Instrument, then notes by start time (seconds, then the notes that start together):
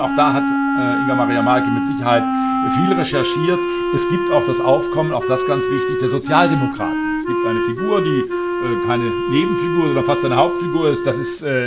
clarinet
0.00 C#4
2.05 C4
3.09 F4
5.17 F#4
6.21 C#4
6.75 D#4
7.23 F4
7.74 F#4
8.27 F4